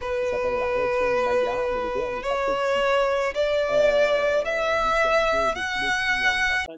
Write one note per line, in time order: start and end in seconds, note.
0.01 2.22 B4
2.22 3.33 C#5
3.34 4.44 D5
4.44 5.55 E5
5.55 6.66 F#5